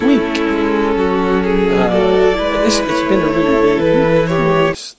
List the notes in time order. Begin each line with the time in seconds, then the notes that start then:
0.00 A3 C#4 E4 A4
0.48 G#3
0.95 F#3 F#4
1.43 G#4
1.88 F#4 A4 D5
2.34 G#3 E4 B4
2.87 A3 C#5
3.36 A4
3.77 E3 B4
4.26 G4 C#5